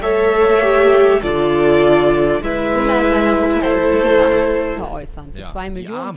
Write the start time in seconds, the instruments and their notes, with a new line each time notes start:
0.00 cello A3, viola A4, violin C#5 E5
0.60 viola G4
1.20 cello D3, viola F4, violin A4 D5
2.41 cello G#3, viola E4, violin B4 E5
3.61 cello A3, violin A4 C5